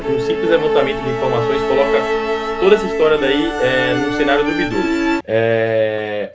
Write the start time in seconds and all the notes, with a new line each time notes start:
0.00 A3 C#4 A4
1.05 E5
3.15 D4 F#5
4.44 G5
4.70 C#4 E4 A5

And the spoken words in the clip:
um simples levantamento de informações coloca toda essa história daí é, num cenário duvidoso. É,